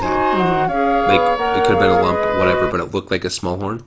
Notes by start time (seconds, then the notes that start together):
0.00 D#4 F#4 C5 G#5
0.37 F#5
0.68 C#4 G#4 C#5 F5
1.07 B3
1.36 A#3 A#4 F#5
1.72 G#4 F5
2.03 G#3 B4 D#5
2.36 F#4